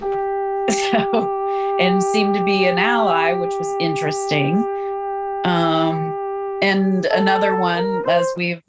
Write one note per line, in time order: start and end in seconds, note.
0.01 7.09 G4
7.09 7.73 A4
7.75 8.04 A#4
8.04 8.36 C5